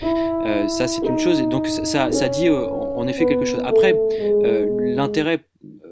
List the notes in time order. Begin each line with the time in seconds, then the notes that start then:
0.01 E4
1.04 D#4
2.12 C#4
3.18 B3
3.68 A3
4.18 G#3